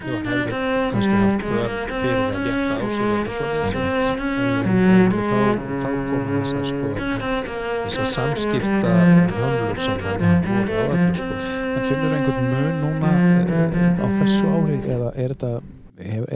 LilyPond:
\new Staff \with { instrumentName = "cello" } { \time 4/4 \tempo 4 = 129 dis'8 d'8 c'4 g4 gis8 ais8 | c'4 cis'4 gis4 ais4 | c'4 cis'4 fis4 gis4 | cis2. cis'8 c'8 |
ais4 c'8 ais8 gis8 g8 f4 | ais4 c'8 ais8 f8 g8 a8 f8 | c'1 | f4 e8 f8 g2 | }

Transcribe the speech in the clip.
Já, hefði kannski haft þörf fyrir að létta á sig eða eitthvað svoleiðis en, en, en, en þá, þá koma þessar sko þessar samskipta hömlur sem að voru á allu sko En finnur einhvern mun núna uh, á þessu ári eða er þetta, er,